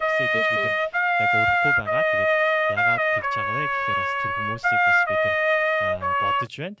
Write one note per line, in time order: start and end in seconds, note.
0.00 0.91 D#5
0.93 1.85 F5
1.85 2.76 D#5
2.76 2.97 F5
2.97 3.20 D#5
3.22 4.60 C#5
4.63 5.06 F5
5.06 5.99 D#5
6.00 6.46 C#5